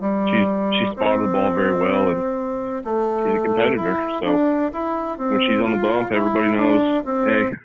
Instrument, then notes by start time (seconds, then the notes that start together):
bassoon
0.00 G3
0.95 C4
2.84 A3
3.75 E4
4.24 D4
4.72 E4
5.18 C4
5.64 F4
6.13 E4
6.57 D4
7.04 C4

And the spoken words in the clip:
she's she spotted the ball very well, and she's a competitor. So when she's on the bump, everybody knows, hey,